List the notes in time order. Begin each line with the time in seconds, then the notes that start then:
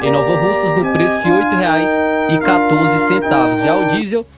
0.00 A#3 G4 D5 A#5
0.81 C4 D#5 G#5
1.23 D4 F4 F5
1.61 D#4 A#4 G5
2.40 D4 F4 F5
3.21 D#4 G5
3.59 D4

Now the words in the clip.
em Nova Russas no preço de R$ 8,14. Já o diesel